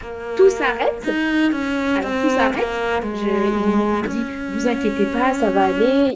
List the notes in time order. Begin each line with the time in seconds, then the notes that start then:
0.00 A#3
1.04 D#4
1.52 C#4
2.02 C4
2.54 A#3
3.02 G#3
4.06 C#4